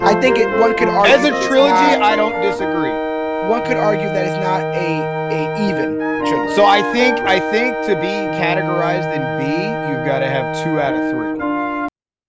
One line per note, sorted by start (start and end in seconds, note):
0.00 0.24 F3
0.00 0.24 A3
0.00 1.53 F4
0.00 1.03 C5
0.24 0.50 G3
0.24 0.50 A#3
0.50 0.77 A3
0.50 0.76 C4
0.77 1.03 F3
0.77 1.02 A3
1.03 1.80 A#3
1.03 1.28 A#3
1.03 1.30 D5
1.28 1.54 C4
1.28 1.54 D#5
1.54 1.82 D4
1.54 11.88 A#4
1.54 2.57 F5
1.80 2.06 C4
1.80 2.08 D#4
2.07 2.31 D4
2.07 2.31 F4
2.31 2.57 A#3
2.31 2.57 D4
2.58 6.19 D#4
2.58 3.61 D#4
2.58 5.95 G5
3.61 5.66 D#3
5.66 6.18 D#4
5.98 6.22 G#5
6.19 6.95 D4
6.19 6.45 F4
6.19 6.72 A#5
6.46 6.70 D#4
6.70 6.96 F4
6.70 6.98 G#5
6.95 7.21 A#3
6.95 7.22 D4
6.95 11.38 G5
7.23 11.37 D#4
7.23 8.26 D#4
8.26 10.85 D#3
10.85 11.37 D#4
11.38 11.88 D4
11.38 11.88 F4
11.38 11.88 F5